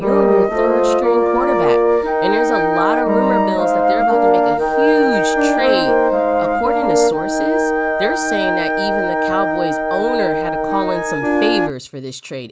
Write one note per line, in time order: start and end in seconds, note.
0.00 0.49 G3
0.00 0.51 G4
0.00 0.51 A#4
0.00 1.01 D#5
0.49 1.00 A3
0.49 2.04 F4
0.49 1.04 C5
1.01 2.02 A#3
1.01 3.53 A#4
1.01 2.03 D5
2.02 3.03 D#4
2.02 4.07 D#4
2.02 3.07 G5
3.05 3.55 G3
3.05 3.58 A#5
3.53 4.06 G#3
3.53 4.04 C5
3.53 4.58 F5
4.07 4.56 A#3
4.07 4.57 D4
4.07 5.57 A#4
4.56 5.07 D#3
4.56 6.60 D#4
4.56 6.11 G5
5.10 5.35 D#4
5.35 5.61 D4
5.57 5.85 C4
5.57 6.58 C5
5.85 6.11 A#3
6.11 6.62 G#3
6.11 7.11 F5
6.62 7.11 A#3
6.62 7.13 D4
6.62 11.70 A#4
7.11 10.67 D#3
7.11 11.20 D#4
7.11 10.91 G5
10.67 11.18 D#4
10.91 11.67 G#5
11.21 11.70 D4
11.21 11.70 F4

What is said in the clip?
You're on your third string quarterback. And there's a lot of rumor bills that they're about to make a huge trade. According to sources, they're saying that even the Cowboys owner had to call in some favors for this trade.